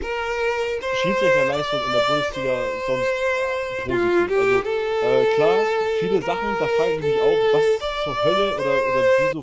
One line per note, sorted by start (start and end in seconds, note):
0.01 0.79 A#4
0.81 1.53 C5
1.53 2.31 D5
2.33 3.89 C5
3.89 4.28 F4
4.28 4.64 G4
4.64 6.20 A4
6.20 6.98 A#4
7.01 7.79 A4
7.80 8.57 D5
8.57 9.33 C5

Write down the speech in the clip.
Schiedsrichterleistung in der Bundesliga sonst äh, positiv. Also äh, klar, viele Sachen, da frage ich mich auch, was zur Hölle oder, oder wieso